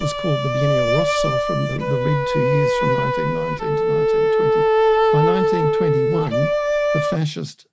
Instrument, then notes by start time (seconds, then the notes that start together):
violin
0.00 D5
1.80 B4
3.59 A4
6.31 D5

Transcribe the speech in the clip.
was called the Biennio Rosso from the, the Red two years from 1919 to 1920. By 1921, the fascist